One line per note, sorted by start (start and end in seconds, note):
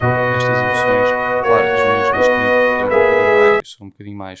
0.00 0.73 B2
0.00 2.90 F#4
0.00 1.44 B4
0.00 1.43 D#5
0.73 1.43 B3
1.43 2.16 A#3
1.43 2.12 C#5
1.43 2.16 C#5
2.12 2.89 B3
2.12 3.60 B4
2.12 2.84 D#5
2.90 3.25 A#3
2.90 3.60 G#4
2.90 3.60 E5
3.25 3.60 G#3